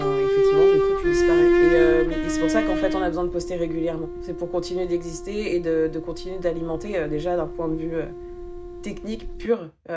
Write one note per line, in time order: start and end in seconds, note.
0.00 1.02 G4
1.02 2.08 F4
2.10 3.15 D#4
3.15 9.46 F4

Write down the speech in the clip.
effectivement, du coup, tu disparais. Et, euh, et c'est pour ça qu'en fait, on a besoin de poster régulièrement. C'est pour continuer d'exister et de, continuer d'alimenter, déjà d'un point de vue technique pur,